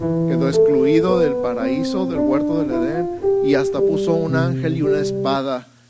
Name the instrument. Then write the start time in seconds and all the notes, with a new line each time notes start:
tuba
0.00 E3
0.52 A3
1.07 B3
1.59 C4
2.15 D4
2.71 E4
2.93 F4
3.21 G4
3.76 G3
4.28 C3
4.82 G3